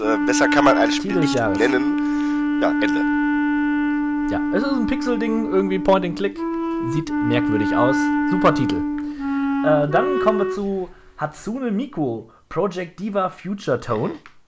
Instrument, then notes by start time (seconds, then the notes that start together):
clarinet
0.00 D4
1.04 C#4
1.41 D4
6.34 E4
7.05 D4
9.15 C#4
9.87 F#4